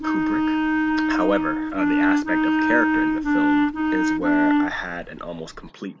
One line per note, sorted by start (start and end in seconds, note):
0.00 1.72 D#4
1.74 2.23 D4
2.23 3.22 D#4
3.22 3.71 D4
3.72 4.20 D#4
4.20 4.69 D4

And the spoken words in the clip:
Kubrick. However, uh, the aspect of character in the film is where I had an almost complete